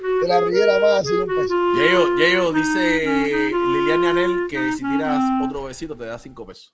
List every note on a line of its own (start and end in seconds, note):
0.00 0.25 F#4
0.28 0.51 G#4
0.51 1.01 A#4
1.04 1.26 G#4
1.26 1.48 F#4
1.48 2.48 F4
2.50 3.00 D#4
3.02 3.27 C#4
3.29 3.50 D#4
3.50 4.50 F4
4.51 4.76 D#4
4.80 5.02 C#4
5.02 5.52 C4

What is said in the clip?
de la Riviera más sin un peso. Yeyo, Yeyo, dice Liliana Anel que si tiras otro besito te da cinco pesos.